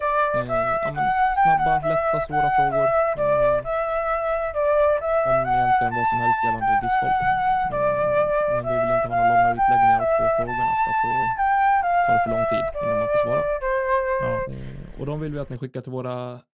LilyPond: \new Staff \with { instrumentName = "flute" } { \time 4/4 \tempo 4 = 132 d''4 e''4 fis''4 g''8 fis''8 | e''4 fis''4 e''4 d''4 | e''2 d''4 e''4 | fis''4 a''4. g''8 fis''4~ |
fis''4 d''2 e''4 | f''4 g''4 e''4 a''4~ | a''4 g''4 f''4 e''4 | d''2 c''2 | }